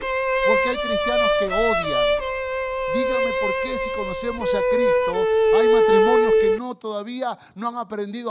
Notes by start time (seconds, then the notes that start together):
0.01 C5
0.74 D5
1.50 E5
1.83 D5
2.19 C5
4.40 B4
5.13 A4